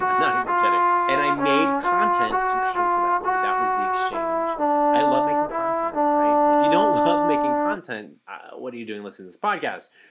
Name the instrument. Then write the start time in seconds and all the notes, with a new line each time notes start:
trombone
0.00 F#4
0.47 F4
1.38 C#4
1.83 F4
2.31 F#4
2.75 F4
3.24 F#4
4.12 E4
4.58 D4
5.50 E4
5.94 D4